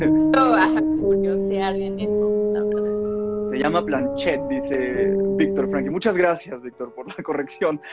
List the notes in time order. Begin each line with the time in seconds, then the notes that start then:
0.00 D#4
1.01 G3
1.99 G#3
3.94 C#4
4.94 G3